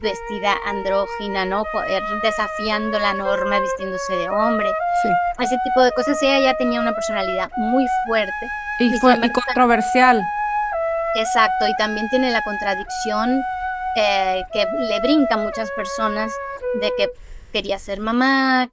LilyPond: \new Staff \with { instrumentName = "flute" } { \time 4/4 \tempo 4 = 112 ais'2. dis''4~ | dis''4 cis''4 c''4 cis''4 | dis''4 f''4 fis''4 dis''4~ | dis''4 e''4 fis''4 gis''4~ |
gis''2 fis''4 gis''4 | e''4 fis''4 gis''2 | fis''2. e''4~ | e''4 cis''2 b'4 | }